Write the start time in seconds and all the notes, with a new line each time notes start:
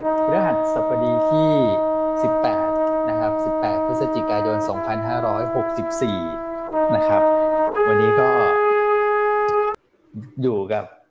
0.00 D#4
4.72 E4
6.71 D#4
7.75 G#4